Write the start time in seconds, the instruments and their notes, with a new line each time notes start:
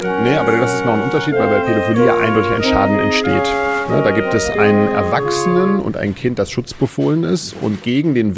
0.00 tuba F#3, saxophone C#4, clarinet A#4, trumpet F#5
1.29 tuba A3, saxophone C4, clarinet C5, trumpet F5
1.65 trumpet D#5
1.93 tuba A#3, saxophone F4, clarinet A#4, trumpet C#5
2.59 tuba C4, saxophone D#4, trumpet D#5
2.90 clarinet G#4
3.23 tuba C#4, saxophone C#4, trumpet F5
3.86 tuba F#3, clarinet A#4, trumpet D#5
4.20 saxophone C4
4.40 saxophone A#3
4.52 tuba G#3, saxophone C4, clarinet G#4
5.15 tuba C#3, saxophone F4, trumpet C#5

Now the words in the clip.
Nee, aber das ist noch ein Unterschied, weil bei Pädophilie ja eindeutig ein Schaden entsteht. Ne, da gibt es einen Erwachsenen und ein Kind, das schutzbefohlen ist und gegen den